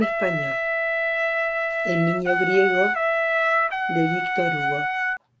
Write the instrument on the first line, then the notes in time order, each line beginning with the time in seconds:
trumpet
0.00 E5
2.25 F#5
2.95 E5
3.70 F#5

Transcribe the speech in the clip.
español. El niño griego de Víctor Hugo.